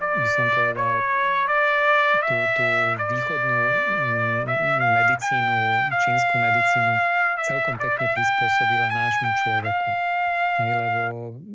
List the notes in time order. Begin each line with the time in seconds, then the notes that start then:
0.00 D5
0.76 C#5
1.47 D5
2.22 E5
2.98 D5
4.46 E5
4.79 F5
5.21 G5
5.90 F5
7.37 E5
7.79 D5
7.98 E5
8.16 G5
8.90 G#5
9.24 G5
9.64 F5